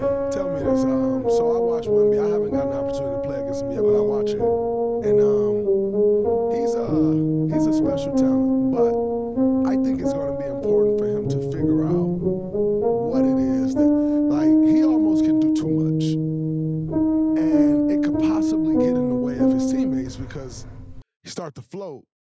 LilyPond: \new Staff \with { instrumentName = "tuba" } { \time 4/4 \tempo 4 = 96 cis'4 c'4 ais4 gis4 | cis'2 gis4 ais4 | gis4 g8 gis8 ais4 dis4 | dis'8 cis'8 c'4 ais4 c'4 |
cis'4 gis4 cis8 dis8 f8 fis8 | gis8 ais8 c'4 d'4 dis'4~ | dis'4 dis2 dis'4 | d'4 dis'4 b4 c'4 | }